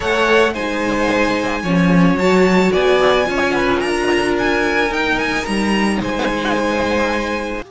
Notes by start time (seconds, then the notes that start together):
0.00 A3 A4 C#5 F#5
0.53 G#3 D#4 C5 G#5
1.62 F3 C#4 C#5
2.15 F#3 F#4 A5
2.72 B3 D5 G#5
3.24 C#4 F4 C#5
3.53 B4
3.79 D4 A#4 A#5
4.38 G#5
4.90 D#4 G5
5.19 G#5
5.45 G3 A#5
6.00 G#3 C5 G#5